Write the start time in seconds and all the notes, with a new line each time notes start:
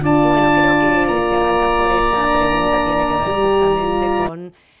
0.00 D4 F4 D5 A5
1.07 A#3 A#5
2.15 D4
3.25 G3 G4
3.79 F4